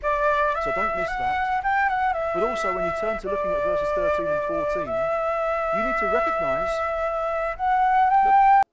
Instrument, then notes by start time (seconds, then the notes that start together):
flute
0.02 D5
0.55 E5
1.07 F#5
1.63 G5
1.89 F#5
2.13 E5
3.25 D5
4.85 E5
7.56 F#5
8.10 G5